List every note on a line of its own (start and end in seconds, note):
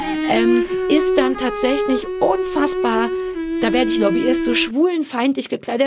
0.00 0.33 D#4
0.33 0.65 F4
0.65 1.32 F#4
1.34 2.01 G#4
2.02 3.34 F#4
3.34 4.69 E4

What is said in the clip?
ähm, ist dann tatsächlich unfassbar da werde ich Lobbyist so schwulenfeindlich gekleidet.